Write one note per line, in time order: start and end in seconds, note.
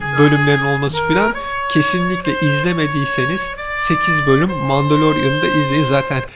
0.00 0.90 G#4
0.93 1.34 A#4
1.34 2.23 C#5
2.23 2.67 C5
2.67 3.57 C#5
3.57 4.46 D5
4.48 6.27 C5